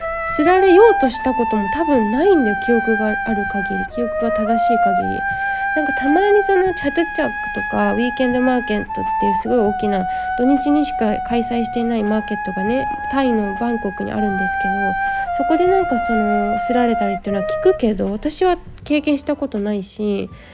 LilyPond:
\new Staff \with { instrumentName = "flute" } { \time 4/4 \tempo 4 = 108 e''4 g''4 a''2 | g''2. dis''4 | f''4 g''2. | gis''1 |
a''4 fis''2.~ | fis''4. gis''2~ gis''8~ | gis''4. g''2 f''8~ | f''2. dis''4 | }